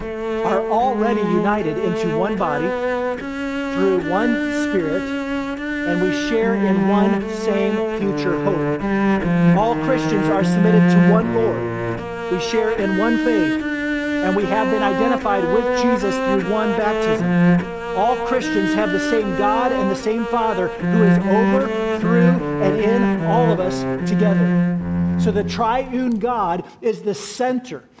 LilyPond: \new Staff \with { instrumentName = "cello" } { \time 4/4 \tempo 4 = 75 a4 gis4 a4 b4 | cis'4 d'4 cis'4 d'4 | g4 a4 d4 g8 f8 | dis4 f4 ais,4 ais4 |
dis'4 d'4 c'4 b4 | c'8 ais8 a8 f8 ais4 dis'8 d'8 | c'4 ais4 f8 g8 a8 f8 | d8 g8 e8 c8 f4 f,4 | }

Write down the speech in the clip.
are already united into one body through one spirit, and we share in one same future hope. All Christians are submitted to one Lord. We share in one faith, and we have been identified with Jesus through one baptism. All Christians have the same God and the same Father who is over, through, and in all of us together. So the triune God is the center